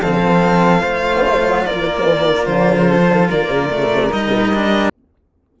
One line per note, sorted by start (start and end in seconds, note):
0.00 0.82 F3
0.00 0.79 C4
0.00 0.81 A4
0.00 1.65 F5
0.79 1.65 A3
0.79 4.08 F4
0.79 1.63 C5
1.65 2.47 A#3
1.65 2.88 A#4
1.65 2.45 D5
2.45 3.29 F3
2.45 3.27 C5
2.88 3.28 A4
3.28 3.69 A#3
3.28 4.90 A#4
3.28 4.12 D5
3.69 4.10 A3
4.12 4.90 G3
4.12 4.53 D#4
4.12 4.90 D#5
4.54 4.90 D4